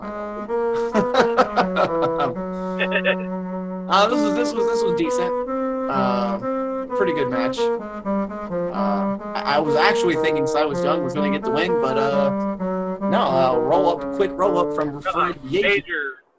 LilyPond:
\new Staff \with { instrumentName = "bassoon" } { \time 4/4 \tempo 4 = 129 gis4 ais4 b8 ais8 gis8 fis8 | e4 fis2.~ | fis8. d'4 ais4 b4 c'16~ | c'8. g4 c'4 b4 c'16~ |
c'16 ais8 gis8 g8 gis8 f8 g4 gis16~ | gis8. ais4 dis4~ dis16 f4 | g8 a8 ais8 a8 g4 fis4 | g8 f8 dis8 d8 cis4 d4 | }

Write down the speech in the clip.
I don't. um, uh, this was this was this was decent. Uh, pretty good match. Uh, I, I was actually thinking Silas Young was going to get the win, but uh, no, uh, roll up, quick roll up from Fred Yehi. major